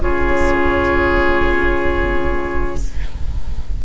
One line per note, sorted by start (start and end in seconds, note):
0.00 2.81 C#3
0.00 2.79 F4
0.00 2.82 G#4
0.00 2.81 C#5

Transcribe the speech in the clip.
of a servant, being made in human likeness.